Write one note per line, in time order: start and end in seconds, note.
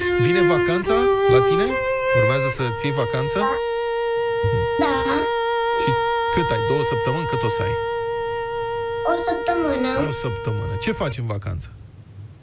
0.00 0.82 F4
0.85 1.69 G4
1.69 2.54 C5
2.58 11.12 A#4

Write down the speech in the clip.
Vine vacanța la tine? Urmează să-ți iei vacanță? Da. da. Și cât ai? Două săptămâni? Cât o să ai? O săptămână. O săptămână. Ce faci în vacanță?